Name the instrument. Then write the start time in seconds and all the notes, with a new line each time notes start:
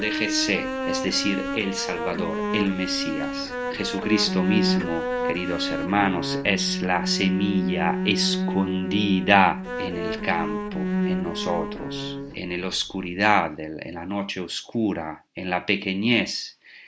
cello
0.00 D#4
0.53 C4
1.11 C#4
1.60 A#3
2.16 G#3
2.67 C#4
3.48 B3
3.75 A#3
4.02 G#3
4.26 F#3
4.82 B3
5.35 C#4
5.91 C#3
6.45 F#3
9.65 B3
9.91 A3
10.19 G#3
10.71 F#3
11.24 G#3
11.75 C#3